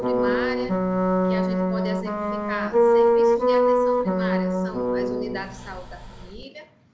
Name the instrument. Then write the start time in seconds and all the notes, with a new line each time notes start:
bassoon
0.00 B2
0.68 F#3
2.03 G#3
2.72 A#3
3.38 B3
4.04 F#3
4.71 B2